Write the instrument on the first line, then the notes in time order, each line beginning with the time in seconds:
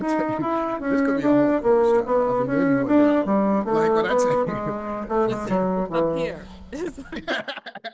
bassoon
0.00 D#4
0.40 E4
0.80 C#4
1.21 D4
1.62 A#3
2.05 B3
2.45 C#4
2.86 D4
3.25 G3
3.64 A3
4.07 B3
4.46 G#3
5.08 A3
5.29 G#3
5.48 F#3
5.89 E3